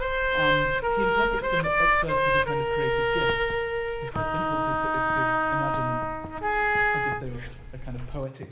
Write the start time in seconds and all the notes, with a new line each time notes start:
0.00 C5
0.82 A#4
1.42 C5
1.63 D5
2.08 C5
2.45 A#4
4.13 D#4
6.40 G#4